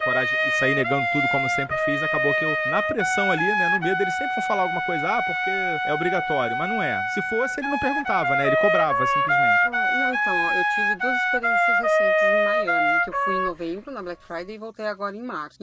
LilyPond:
\new Staff \with { instrumentName = "trumpet" } { \time 4/4 \tempo 4 = 142 dis''2 f''2 | dis''2. fis''4 | gis''4 fis''2.~ | fis''1~ |
fis''2 gis''4 fis''8 f''8 | dis''4 cis''4 f''4 fis''4 | gis''2 fis''4 f''4 | dis''2 f''4 cis''4 | }